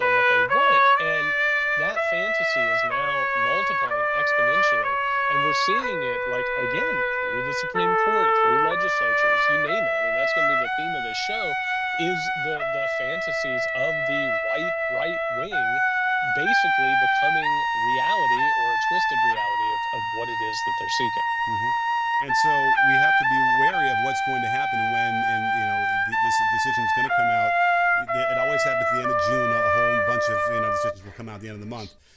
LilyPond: \new Staff \with { instrumentName = "trumpet" } { \time 4/4 \tempo 4 = 62 b'8 cis''8 d''4 e''4 cis''4 | d''4 cis''4 b'2 | a'4 d''4 e''4 fis''4~ | fis''4 e''2. |
fis''4 g''4 ais''4 a''4 | ais''2. a''8 g''8 | a''8 g''2~ g''8 a''4 | f''4 e''4 d''2 | }